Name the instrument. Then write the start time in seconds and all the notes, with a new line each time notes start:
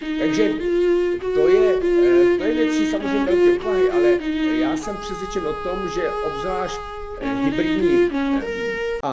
viola
0.01 D#4
0.59 F4
1.21 F#4
1.81 F4
2.38 D#4
3.01 C#4
3.27 F4
3.62 F#4
3.91 F4
4.19 D#4
4.82 G#4
7.21 C#4
7.51 D#4
7.80 F4
8.10 C#4
8.41 A#4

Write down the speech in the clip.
Takže to je, eh, to je věcí samozřejmě velké úvahy, ale já jsem přesvědčen o tom, že obzvlášť eh, hybridní a